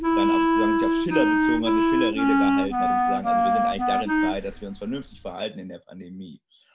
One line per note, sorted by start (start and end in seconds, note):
0.00 1.07 E4
1.07 1.61 D#4
1.62 2.13 E4
2.13 2.67 C#4
2.68 3.21 B3
3.21 3.75 A#3
3.76 4.03 B3
4.04 4.31 D#4